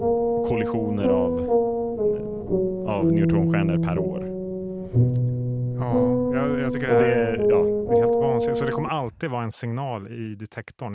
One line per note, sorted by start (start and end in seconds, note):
0.00 0.98 A#3
1.02 1.48 B3
1.48 1.97 A#3
1.97 2.46 G#3
2.49 2.98 F#3
2.98 3.94 E3
3.94 4.93 F#3
4.94 5.91 B2
5.91 6.89 B3
6.89 7.37 A#3
7.37 7.86 G#3
7.88 8.87 A#3